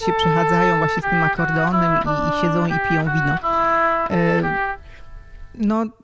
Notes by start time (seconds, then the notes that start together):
0.00 A4
1.02 G4
1.36 F#4
1.71 E4
2.04 D4
2.69 G4
3.05 F#4
3.42 E4
4.10 A4
4.42 G4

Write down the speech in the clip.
się przechadzają właśnie z tym akordeonem i, i siedzą i piją wino. E, no,